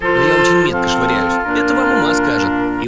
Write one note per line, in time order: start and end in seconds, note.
0.00 1.41 F3
0.00 0.72 F4
0.00 0.69 A4
0.00 0.72 C5
0.71 1.43 C4
0.71 2.84 F4
0.71 1.43 A4
1.43 2.84 A#2
1.43 2.84 D4
1.43 2.84 A#4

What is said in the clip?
Но я очень метко швыряюсь. Это вам ума скажет. И